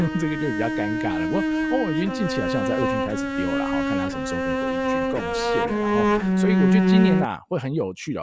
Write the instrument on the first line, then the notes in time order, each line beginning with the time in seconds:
cello
0.00 D#4
2.06 C4
3.10 C#4
4.11 C4
5.18 A#3
5.68 G#3
6.20 F#3